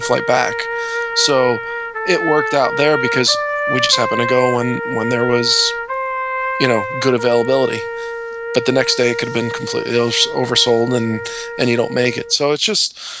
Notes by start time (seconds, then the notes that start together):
0.00 A#4
1.94 A4
2.61 A#4
3.27 D5
3.92 C5
4.58 A#4
5.88 C5
7.17 A#4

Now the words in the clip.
flight back. So it worked out there because we just happened to go when when there was, you know, good availability. But the next day it could have been completely oversold and and you don't make it. So it's just